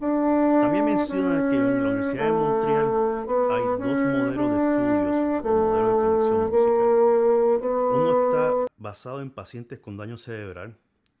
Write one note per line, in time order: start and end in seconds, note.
0.00 1.07 D4
1.07 2.16 C#4
2.17 3.26 A3
3.26 3.77 B3
3.77 4.32 C#4
4.34 5.42 D4
5.42 6.50 A3
6.50 7.59 A#3
7.60 8.67 B3